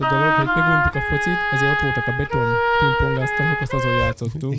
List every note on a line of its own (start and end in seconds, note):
0.01 0.45 D#4
0.45 0.90 F4
0.93 2.30 G#4
2.30 3.20 A#4
3.20 3.65 G#4
3.69 4.13 C5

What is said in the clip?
a dolog, hogy meguntuk a focit, ezért ott voltak a beton pingpong asztalok, azt azon játszottunk.